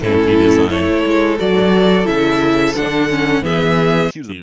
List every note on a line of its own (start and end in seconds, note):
0.00 0.68 A2
0.00 0.68 C#4
0.00 0.70 E4
0.00 0.69 A4
0.68 1.03 A3
0.68 1.36 E4
0.68 3.43 A4
0.68 1.38 C#5
1.05 1.39 G#3
1.38 2.06 F#3
1.38 2.04 F#4
1.38 2.06 D5
2.04 2.74 C#3
2.04 2.72 E4
2.04 2.74 E5
2.75 3.41 D3
2.75 3.10 D4
2.75 3.44 F#5
3.10 3.42 C#4
3.41 4.10 E3
3.41 4.10 B3
3.41 4.11 G#4
3.41 4.11 E5